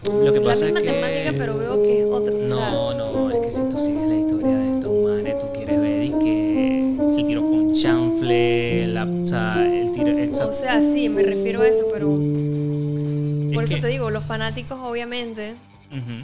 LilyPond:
\new Staff \with { instrumentName = "tuba" } { \time 4/4 \tempo 4 = 140 gis2 cis'4 cis4 | gis2~ gis16 cis'4 c'8 ais16~ | ais16 c'8 d'8 dis'4 c'4 gis8.~ | gis16 cis'4 d'4 dis'4 c'8.~ |
c'16 d'4 dis'4 e'4 f'8.~ | f'16 f2 f'4 d'8. | cis'4 d'4 g4 a4 | d1 | }